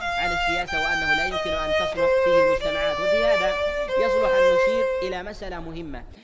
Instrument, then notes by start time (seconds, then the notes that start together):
violin
0.00 F5
0.67 G5
1.31 D#5
1.96 C5
2.60 D5
3.88 C5